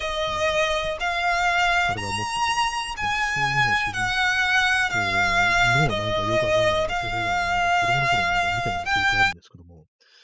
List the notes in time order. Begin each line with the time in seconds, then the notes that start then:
0.00 D#5
1.00 F5
1.96 A#5
2.96 G#5
3.93 F#5
4.90 F5
5.89 D#5
6.89 F5
8.85 G5